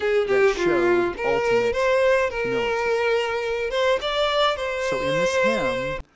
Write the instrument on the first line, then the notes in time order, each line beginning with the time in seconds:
violin
0.00 G#4
0.27 G4
0.56 F4
1.17 A#4
1.72 C5
2.30 A#4
3.70 C5
4.01 D5
4.56 C5